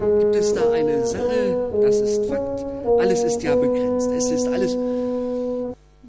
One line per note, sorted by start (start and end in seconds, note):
0.00 0.57 G#3
0.58 1.15 A#3
1.18 1.71 B3
1.71 2.28 G#3
2.28 2.84 C#4
2.84 3.41 A#3
3.44 5.73 B3